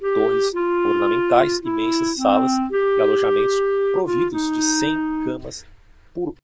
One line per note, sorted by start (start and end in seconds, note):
0.00 0.52 G4
0.52 1.60 F4
1.62 2.15 E4
2.15 2.70 C4
2.70 4.04 G4
4.04 4.30 F4
4.30 5.39 D#4